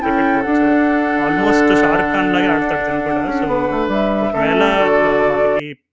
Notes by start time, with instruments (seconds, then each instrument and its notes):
0.00 bassoon C#4, clarinet E4, oboe A4, flute G5
0.42 bassoon D4, clarinet D4, flute F#5
1.35 bassoon D3
2.59 bassoon D4
3.26 bassoon C#4
3.46 bassoon B3, oboe B4
3.71 bassoon A3
3.88 bassoon G3, flute E5
4.32 bassoon A3, clarinet C#4, oboe A4
4.76 bassoon D3, clarinet F#4, flute D5